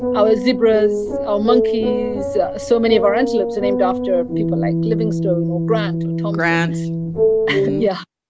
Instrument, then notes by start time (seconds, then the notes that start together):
tuba
0.00 B3
0.70 G#3
1.09 C#4
1.44 A3
1.82 B3
2.15 C#4
2.88 A#3
3.60 B3
4.29 E3
7.16 A3
7.51 G3